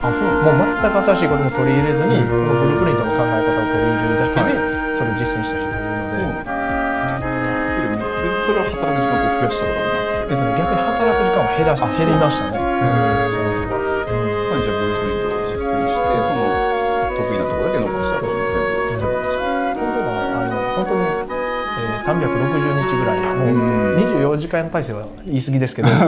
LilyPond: <<
  \new Staff \with { instrumentName = "flute" } { \time 4/4 \tempo 4 = 79 ais'4 f''2 d''4 | g''1~ | g''8 dis''2. f''8~ | f''8 dis''4 f''4 fis''4 gis''8~ |
gis''8 f''4 dis''2~ dis''8~ | dis''8 f''4 fis''8 f''8 dis''4 cis''8~ | cis''4 dis''8 f''8 fis''2 | gis''2 ais''8. gis'16 dis''4 | }
  \new Staff \with { instrumentName = "oboe" } { \time 4/4 f'2 ais'2~ | ais'1~ | ais'8 g'4 gis'4 c''4 cis''8~ | cis''8 c''4 cis''2 dis''8~ |
dis''8 cis''4. ais'8 c''4.~ | c''8 cis''2~ cis''8 b'8 ais'8 | cis''4 b'4 ais'4 dis''8 cis''8 | dis''4 cis''2 b'4 | }
  \new Staff \with { instrumentName = "clarinet" } { \time 4/4 d'4 c'4 d'8 dis'8 f'4 | dis'1~ | dis'8 ais4 dis'4 gis'4.~ | gis'2~ gis'8 ais'4 dis'8~ |
dis'8 f'8 gis'4 g'8 gis'4.~ | gis'4. fis'2~ fis'8~ | fis'1~ | fis'4 f'4 fis'2 | }
  \new Staff \with { instrumentName = "bassoon" } { \time 4/4 ais4 a4 ais4 ais,4 | dis2.~ dis8 dis'8~ | dis'8 cis'4 c'4 gis4 cis'8~ | cis'8 gis4 cis'8 c'8 ais4 c'8~ |
c'8 cis'4 dis'4 gis4.~ | gis8 cis'8 b8 ais4 b4 fis8 | ais4 b8 cis'8 dis'8 cis'8 b8 ais8 | b8 gis8 cis'4 fis4 b4 | }
>>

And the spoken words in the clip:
あそうなんもう全く新しいことも取り入れずにこのブループリントの考え方を取り入れるだけで、それを実践した人がいるので。そうなんですね。スキル別にそれは働く時間を増やしたとかでもなくて、えっとね、逆に働く時間は減ら減りましたね、うん、その人は、うん、まさにじゃあブループリントを実践して、その得意なところだけ残したともう全部手放し、うん、その人があの本当に えー、360日ぐらいもう24時間体制は言い過ぎですけど